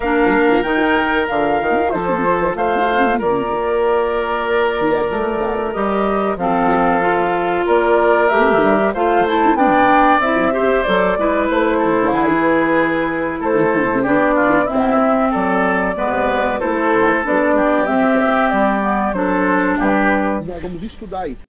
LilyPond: <<
  \new Staff \with { instrumentName = "flute" } { \time 4/4 \tempo 4 = 94 f''4 g''4 f''4 c''4 | f''4 d''2.~ | d''4 dis''4 f''2 | d''4 e''4 f''8 a''8 g''4 |
e''4 d''4 c''4 b'4~ | b'4 c''4 d''4 e''4 | d''2 c''4 d''4 | e''4 d''4 c''4 b'4 | }
  \new Staff \with { instrumentName = "oboe" } { \time 4/4 ais'2. a'4 | c''4 ais'2.~ | ais'2 a'2 | ais'2 c''4 d''4~ |
d''8 c''4 b'4 a'8 gis'4~ | gis'4 a'4 g'8 f'8 e'4 | a'4 b'4 a'4. g'8~ | g'2 a'4 g'4 | }
  \new Staff \with { instrumentName = "clarinet" } { \time 4/4 d'4 dis'4 f'2~ | f'1~ | f'4 g'4 c'4 f'4~ | f'4 g'4 f'8 e'8 d'4 |
e'8 g'8 a'8 e'2~ e'8~ | e'2 d'4 c'4~ | c'4 b4 e'4 d'4 | c'4. b8 d'2 | }
  \new Staff \with { instrumentName = "bassoon" } { \time 4/4 ais4 dis4 d8 dis8 f4 | a4 ais2. | a4 g4 f2 | ais4 a8 g8 a4 b4 |
c'4 fis8 gis8 a4 e4~ | e4 a4 b4 c'4 | fis4 gis4 a4 b4 | c'4 g4 fis4 g4 | }
>>